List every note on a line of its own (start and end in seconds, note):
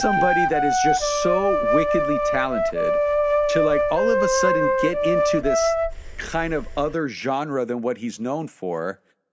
0.00 0.49 G5
0.50 0.99 F#5
0.99 2.47 D5
2.47 2.72 E5
2.74 3.95 D5
3.95 4.92 C5
4.92 5.41 D5
5.42 5.91 E5